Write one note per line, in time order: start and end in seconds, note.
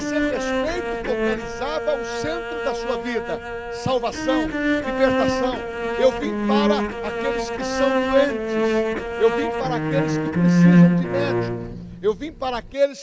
0.00 0.34 D4
0.34 0.68 C4
0.70 1.04 A#3
1.06 1.37 A3
1.37 4.13 A#3
4.14 4.49 D#4
4.51 4.83 D4
4.83 5.52 C4
5.54 6.21 A#3
6.21 6.90 G#3
6.90 7.59 A#3
7.59 8.28 C4
8.28 8.97 A3
8.97 9.63 A#3
9.63 10.32 D#3
10.35 11.02 F3
11.02 11.71 A#2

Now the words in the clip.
seu respeito focalizava o centro da sua vida: salvação, libertação, eu vim para aqueles que são doentes. Eu vim para aqueles que precisam de médico. Eu vim para aqueles